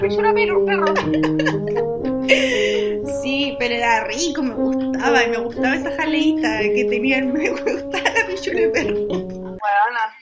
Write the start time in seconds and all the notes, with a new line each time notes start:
0.00 G#3
0.50 G3
1.02 D#3
1.51 G#3
1.75 A#3
2.03 C4
2.52 G#3
3.03 C#4
4.56 C4
5.03 A#3
5.56 C4
5.81 C#4
6.01 D#4
6.57 G#3
7.05 C#4
8.53 A3
8.83 G#3
9.10 F#3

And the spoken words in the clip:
pichura perro. perro. Sí, pero era rico, me gustaba, y me gustaba esa jaleita que tenía, me gustaba la pichula de perro. Weona,